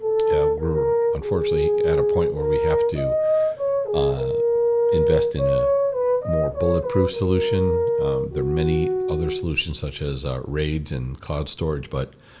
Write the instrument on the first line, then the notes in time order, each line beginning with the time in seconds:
horn
0.00 A4
0.59 A#4
1.21 G#4
2.34 A#4
2.95 D#5
3.56 C#5
3.85 G#4
4.17 A#4
5.35 C#5
5.92 B4
6.21 D#5
6.54 C#5
6.82 B4
7.13 A#4
8.31 F#4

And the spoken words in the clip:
we're unfortunately at a point where we have to uh, invest in a more bulletproof solution. Um, there are many other solutions such as uh, RAIDs and cloud storage, but